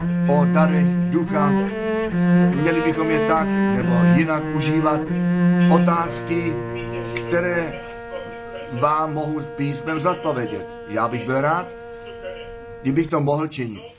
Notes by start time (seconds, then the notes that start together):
0.00 F3
1.26 G3
1.69 A3
2.11 F3
2.53 A#3
2.94 A3
3.38 G3
3.81 F3
4.22 D#3
5.08 F3
5.92 A#2
7.59 A#3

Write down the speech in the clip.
o darech ducha, měli bychom je tak nebo jinak užívat, otázky, které vám mohu písmem zodpovědět. Já bych byl rád, kdybych to mohl činit.